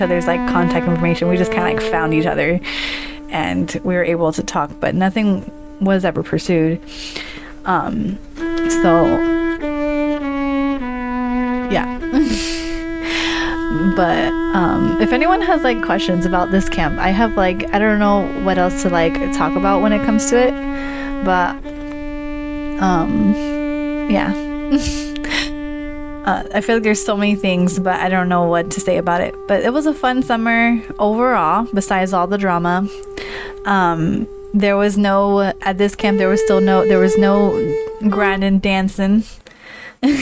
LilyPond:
\new Staff \with { instrumentName = "viola" } { \time 4/4 \tempo 4 = 50 b4 a4 d'2~ | d'2. e'4 | d'8 cis'8 b4 e'2~ | e'2. cis'4~ |
cis'2 d'2~ | d'2 g'2~ | g'1~ | g'2 a'4.~ a'16 g'16 | }